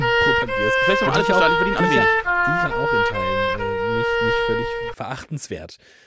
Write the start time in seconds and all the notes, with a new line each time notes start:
0.00 A#4
0.47 C5
1.10 A#4
1.78 A4
2.24 F4
2.69 A#4
3.13 C5
3.58 A#4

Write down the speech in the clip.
propagierst. Vielleicht ich auch- verstaatlichen, verdienen alle die wenig. Ja, die ich ja auch in Teilen äh, nicht, nicht völlig verachtenswert